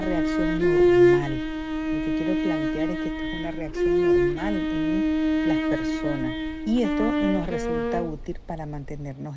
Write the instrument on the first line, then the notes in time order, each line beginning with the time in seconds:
viola
0.00 D#4
0.60 F4
1.21 D#4
3.75 F4
4.35 D#4
6.82 D4
7.49 A#3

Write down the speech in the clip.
reacción normal lo que quiero plantear es que esto es una reacción normal en las personas y esto nos resulta útil para mantenernos